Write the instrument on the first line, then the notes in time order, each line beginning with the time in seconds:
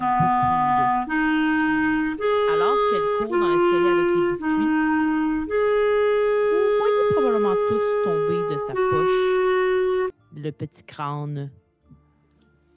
clarinet
0.00 B3
1.06 D#4
2.18 G#4
3.29 F4
4.38 D#4
5.46 G#4
8.72 F#4